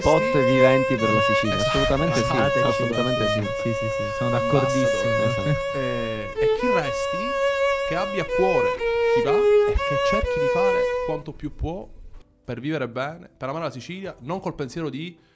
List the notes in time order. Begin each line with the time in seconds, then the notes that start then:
0.00 C5
0.98 C#5
1.44 D#5
1.96 C#5
2.92 D#5
3.42 C#5
6.35 A4
6.58 B4
6.82 C#5
8.28 B4
8.78 A#4
9.26 G#4
9.77 C#5
10.23 B4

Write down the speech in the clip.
Spot viventi per la Sicilia. Esatto. Assolutamente sì. Fateci Assolutamente sì. Sì, sì, sì, sono d'accordissimo. Esatto. Eh, e chi resti che abbia a cuore chi va e che cerchi di fare quanto più può per vivere bene, per amare la Sicilia, non col pensiero di